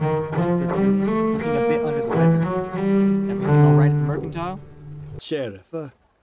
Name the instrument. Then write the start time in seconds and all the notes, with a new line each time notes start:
double bass
0.00 D#3
0.36 F3
0.74 G3
1.06 A3
1.41 A#3
2.14 E3
2.43 F#3
2.76 G3
3.46 D3